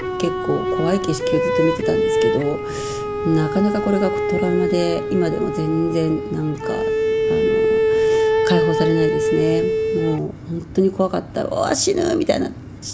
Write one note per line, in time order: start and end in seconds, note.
0.00 1.19 F#4
1.19 1.79 B4
1.81 2.41 A4
2.42 6.58 G#4
6.58 10.18 A4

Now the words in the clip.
結構怖い景色をずっと見てたんですけどなかなかこれがトラウマで今でも全然なんかあの解放されないですねもう本当に怖かった「おわ死ぬ!」みたいな